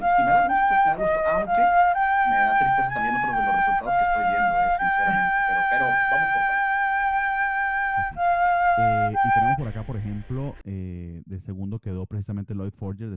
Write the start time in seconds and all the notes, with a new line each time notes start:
0.00 F5
0.48 G5
0.96 D#5
1.46 F5
1.94 G5
2.88 G#5
3.33 G5
3.85 F5
4.78 G5
8.15 F5
9.13 G5